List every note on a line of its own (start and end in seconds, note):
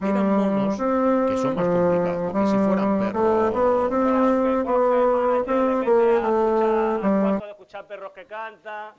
0.00 0.77 G3
0.77 1.55 C4
1.55 2.32 F3
2.32 3.10 G3
3.13 3.52 A3
3.53 3.89 B3
3.89 4.65 C4
4.65 5.43 B3
5.46 5.84 C4
5.84 6.21 A#3
6.21 6.99 A3
7.01 7.40 G3